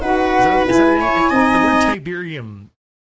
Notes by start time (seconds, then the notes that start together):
0.00 D#4 F#4 B4 F#5
0.67 E4 G#5
1.00 C#5
1.29 C4 D#4 D#5